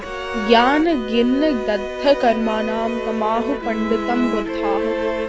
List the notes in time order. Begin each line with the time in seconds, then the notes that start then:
0.00 A#3 F#4 C#5 F#5
0.84 B3 B4 D#5
2.76 A3
3.61 G#3 E4 E5
4.43 A3 A4 C5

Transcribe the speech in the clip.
ज्ञानगिन्नदग्धकर्माणां तमाहु पंडितम बुद्धाः